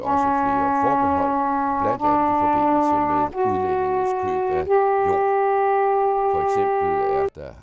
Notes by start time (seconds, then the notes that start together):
0.00 C#4
1.97 D4
3.32 F#4
4.65 G4